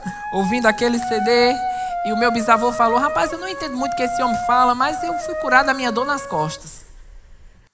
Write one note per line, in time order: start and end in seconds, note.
0.00 0.94 G#5
0.94 1.89 F#5
1.89 2.36 F5
2.37 3.28 D#5
3.28 3.76 C#5
3.77 4.72 F5
4.77 4.98 F#5
4.98 5.21 F5
5.21 5.68 D#5
5.68 6.63 C#5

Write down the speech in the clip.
ouvindo aquele CD e o meu bisavô falou: Rapaz, eu não entendo muito o que esse homem fala, mas eu fui curado da minha dor nas costas.